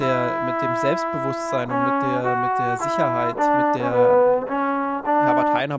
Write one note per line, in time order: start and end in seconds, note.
0.00 1.68 E4
1.70 2.24 C#4
2.24 2.80 F#4
2.80 3.36 E4
3.37 3.79 D4
3.80 3.90 C#4
3.90 4.46 B3
4.47 5.03 C#4
5.05 5.61 D4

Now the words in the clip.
der, mit dem Selbstbewusstsein und mit der, mit der Sicherheit, mit der äh, Herbert Heiner